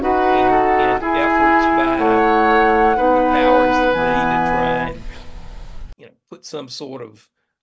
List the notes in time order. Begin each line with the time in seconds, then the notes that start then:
0.00 D#4 F#4 B4 F#5
0.50 A4
0.99 E4 G#4 G#5
1.97 A3 C#5 F#5
2.96 B3 D#4 B4
3.92 E3 B3 G#5